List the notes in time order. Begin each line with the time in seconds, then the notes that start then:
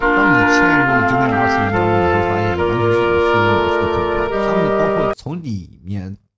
0.00 A#3 D4 F4 A#4
0.85 A3 C4 F5
1.30 G4
1.71 F3 F4 A4
2.57 A#3 A#4 D5
3.45 A3
4.29 G3 G4 D#5